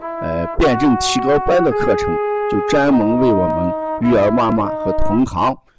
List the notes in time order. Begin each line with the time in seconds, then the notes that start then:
0.00 E4
0.61 F#4
1.70 G#4
2.91 D#4
4.01 E4
4.62 D#4